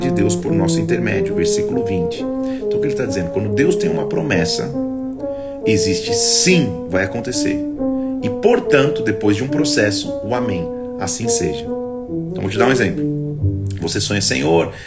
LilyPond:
\new Staff \with { instrumentName = "tuba" } { \time 4/4 \tempo 4 = 139 f4 e4 f8 g8 gis4 | ais4 c'4 gis4 cis'4 | gis2 ais4 c'4 | cis'4 a4 ais4 b4 |
cis'4 d'4 c'4 b4 | a2 d'4~ d'16 cis'8. | b2 ais4 b4 | e8 fis8 g4 d4 g,4 | }